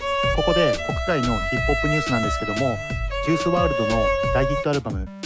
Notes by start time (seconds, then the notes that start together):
0.00 C#5
0.36 D5
0.77 E5
3.10 C#5